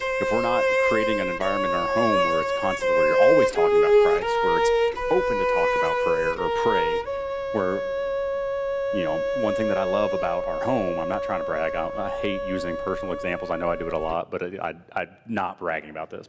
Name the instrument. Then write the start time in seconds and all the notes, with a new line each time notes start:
violin
0.00 C5
1.41 C#5
2.80 C5
3.55 G#4
4.21 A#4
4.95 B4
6.36 A#4
7.05 C#5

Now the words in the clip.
If we're not creating an environment in our home where it's constantly, where you're always talking about Christ, where it's open to talk about prayer or pray, where you know, one thing that I love about our home, I'm not trying to brag. I, I hate using personal examples. I know I do it a lot, but I, I'm not bragging about this.